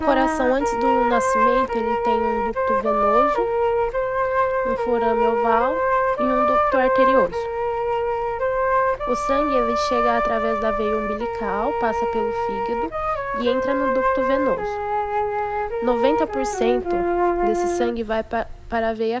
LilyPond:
\new Staff \with { instrumentName = "flute" } { \time 4/4 \tempo 4 = 107 dis'4 ais'4 c''4 ais'4~ | ais'8 c''8 d''4 ais'4 c''4~ | c''8 ais'4. c''4 d''4 | c''4 ais'2 c''4 |
d''1 | ais'2. dis''8 cis''8 | c''2 gis'2 | ais'4 gis'8 fis'8 f'2 | }